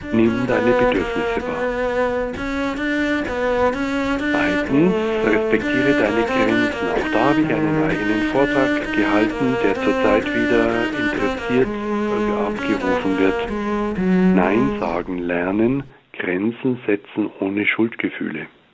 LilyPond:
\new Staff \with { instrumentName = "cello" } { \time 4/4 \tempo 4 = 129 d'8 cis'8 b4 ais4 b4~ | b4 cis'4 d'4 b4 | cis'4 d'4 a2 | d'4 ais8 c'8 d'8 ais8 dis'4 |
dis4 dis'4 d'4 dis'4 | ais4 c'4 d'4 dis'8 d'8 | c'8 ais8 gis2 cis'8 b8 | ais4 gis4 fis4 gis4 | }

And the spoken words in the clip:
Nimm deine Bedürfnisse wahr. Zweitens, respektiere deine Grenzen. Auch da habe ich einen eigenen Vortrag gehalten, der zurzeit wieder interessiert äh, abgerufen wird. Nein sagen lernen, Grenzen setzen ohne Schuldgefühle.